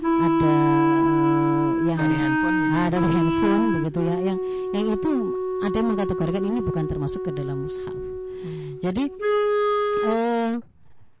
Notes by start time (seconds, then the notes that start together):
0.00 E4
1.93 D#4
2.92 E4
3.86 F#4
9.19 G#4